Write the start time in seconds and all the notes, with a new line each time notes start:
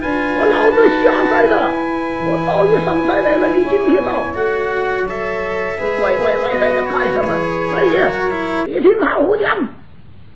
0.00 D4 F4 B4 G#5
0.71 D#4 F#4 A5
1.43 E4 G#5
2.18 E3
2.90 E4
3.25 D#4
3.61 C#4 C#5
3.98 B3
4.34 A3 F#4 F#5
5.03 F#3 A4 E5
5.77 G#3 G#4 B4
6.17 A#3
6.48 B3 F#4 D#5
6.85 C#5
7.23 E3 G#4
7.94 F#3 F#4 A#4
8.30 E4